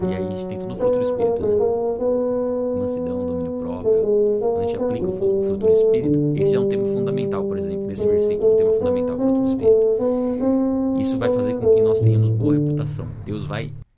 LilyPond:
\new Staff \with { instrumentName = "tuba" } { \time 4/4 \tempo 4 = 150 fis2 b4 ais8 gis8 | ais4 b2.~ | b4. a8 gis4 ais4 | b8 fis8 g4 a4 d4 |
g1 | gis4 a4 b4 c'4 | a4 b4 c'2 | b4 a4 a,4 d4 | }